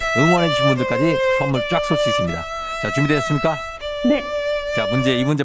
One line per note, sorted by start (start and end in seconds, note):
0.00 0.37 E5
0.37 0.75 D5
0.76 1.52 C5
1.54 2.27 D5
2.27 3.79 E5
3.80 5.32 D5